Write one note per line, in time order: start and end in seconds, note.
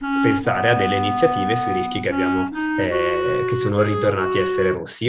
0.01 0.42 C#4
0.43 2.08 B3
2.08 2.49 C#4
2.51 2.88 D#4
2.88 3.71 F#4
3.74 4.14 G#4
4.14 4.76 F#4